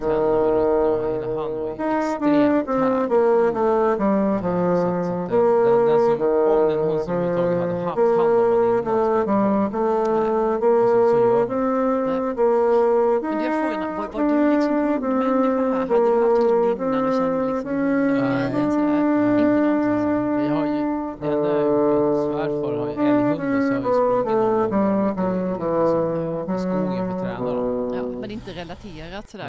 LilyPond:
\new Staff \with { instrumentName = "bassoon" } { \time 4/4 \tempo 4 = 68 dis2 dis'8 d'8 c'8 ais8 | a8 g8 f4 ais4 dis4 | f4 ais4 a8 g8 a4 | ais4 c'4 ais4 dis'4 |
d'4 c'4 ais4 c'4 | cis'4 d'2. | d2 d'8 cis'8 b8 a8 | g8 fis8 e4 fis4 b,4 | }